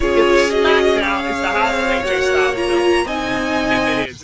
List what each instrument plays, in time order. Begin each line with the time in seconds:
0.00 cello C#4, viola F4, violin G#4 C#5
0.50 viola F#4, violin D#5
1.01 viola G#4, violin C#5 F5
1.51 cello C4
2.03 cello A#3, viola F#4, violin F#5
2.55 viola F4, violin A#5
3.05 cello C4, viola D#4, violin D#5 G#5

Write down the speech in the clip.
If SmackDown is the house that AJ Styles built, you know, Um, if it is,